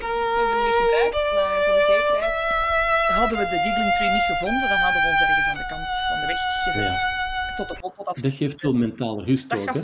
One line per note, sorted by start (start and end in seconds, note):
0.00 1.11 A#4
1.12 2.21 D5
2.21 3.32 E5
3.34 4.45 F5
4.45 5.55 G5
5.55 7.77 F#5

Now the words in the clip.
We hebben het niet gebruikt, maar voor de zekerheid. Hadden we de Giggling Tree niet gevonden, dan hadden we ons ergens aan de kant van de weg gezet. Tot de volgende dat, Dat geeft wel mentale rust dat ook, gaf hè?